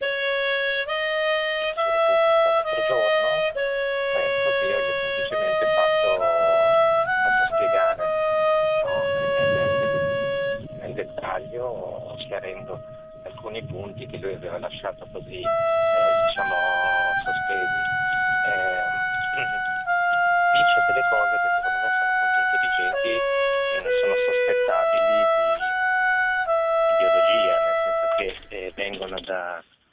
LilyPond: \new Staff \with { instrumentName = "clarinet" } { \time 4/4 \tempo 4 = 68 cis''4 dis''4 e''4 dis''4 | cis''2 dis''4 e''4 | fis''8 e''8 dis''4 cis''2 | dis''1~ |
dis''4. e''4 g''4 fis''8~ | fis''2~ fis''8 f''4.~ | f''8 fis''4. cis''4 b'4 | e''4 fis''4 e''2 | }